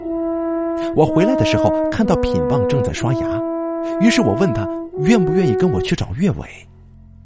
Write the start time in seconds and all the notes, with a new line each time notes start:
0.00 E4
0.98 D#4
1.95 B3
2.96 E4
4.93 F#4